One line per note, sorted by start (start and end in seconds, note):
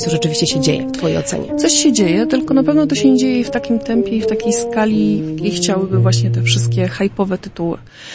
0.00 0.49 A#3
0.50 0.98 C4
0.98 1.47 C#4
1.48 1.96 D4
1.96 2.45 D#4
2.45 2.94 D#3
2.94 3.43 G#3
3.44 3.92 C#4
3.92 4.17 G3
4.20 4.41 A3
4.41 4.90 A#3
4.90 5.39 D#3
5.39 5.88 F3
5.91 6.89 A#2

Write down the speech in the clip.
co rzeczywiście się dzieje w Twojej ocenie. Coś się dzieje, tylko na pewno to się nie dzieje w takim tempie i w takiej skali, w jakiej chciałyby właśnie te wszystkie hypowe tytuły.